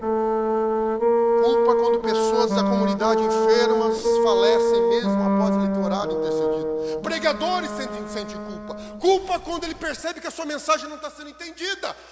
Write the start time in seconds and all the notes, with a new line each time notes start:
0.00 A3
0.99 A#3
2.01 A3
2.48 G3
2.97 A3
4.02 A#3
5.01 G3
6.01 D#3
7.01 G#3